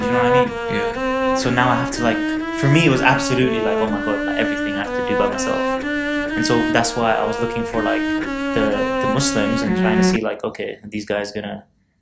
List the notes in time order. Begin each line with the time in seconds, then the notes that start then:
0.00 B3
0.47 A#3
0.94 C4
1.44 C#4
1.95 D#4
2.40 E4
2.94 C#4
3.40 A3
3.88 D4
4.84 B3
5.32 C4
5.82 D4
6.29 D#4
6.77 A#3
7.74 D#4
8.24 C#4
8.72 C4
9.18 C#4
9.67 F#3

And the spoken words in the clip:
Do you know what I mean? Yeah. So now I have to like. For me, it was absolutely like, oh my god, like everything I have to do by myself. And so that's why I was looking for like the the Muslims and trying to see like, okay, these guys gonna,